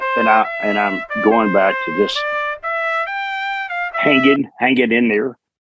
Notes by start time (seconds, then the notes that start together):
0.00 C5
0.43 E5
1.09 D5
1.31 C5
2.14 D5
2.62 E5
3.06 G5
3.69 F5
3.93 E5